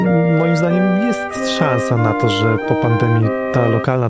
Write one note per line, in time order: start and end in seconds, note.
0.00 0.68 A#3
0.00 0.64 A#4
0.00 1.30 D5
0.00 0.69 F5
0.67 1.32 B3
0.67 1.95 G4
0.67 1.30 G5
1.30 1.96 C4
1.30 1.96 C5
1.30 1.93 D#5
1.96 2.60 D4
1.96 2.60 F4
1.96 3.23 A#4
1.96 2.57 F5
2.57 2.89 D#4
2.57 3.21 D#4
2.57 3.21 G5
2.89 3.21 F4
3.21 3.85 C4
3.21 3.85 G4
3.21 3.85 C5
3.21 3.85 D#5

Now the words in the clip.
moim zdaniem jest szansa na to, że po pandemii ta lokalna